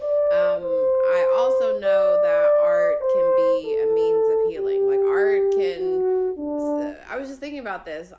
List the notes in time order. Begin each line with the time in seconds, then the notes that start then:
0.00 D5
0.61 C5
1.82 D5
3.01 C5
3.63 A4
4.54 G4
5.75 F#4
6.36 D4